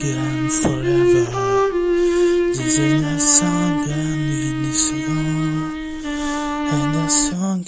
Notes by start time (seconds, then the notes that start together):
0.00 D#4
0.82 F4
1.33 G4
1.71 F4
2.59 D#4
3.02 D4
3.89 D#4
6.03 D4